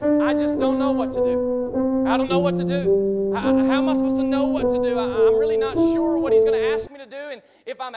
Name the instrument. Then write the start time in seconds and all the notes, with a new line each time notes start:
tuba
0.01 D4
0.59 C4
1.14 B3
1.73 C4
2.29 F3
2.83 G3
3.43 C4
4.59 B3
5.14 A3
5.75 E4
6.26 A3